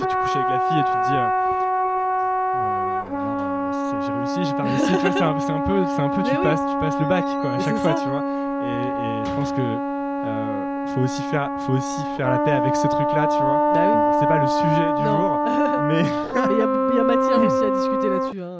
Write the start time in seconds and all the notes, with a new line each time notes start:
0.00 F#4
3.06 C#4
12.22 D4
16.29 C4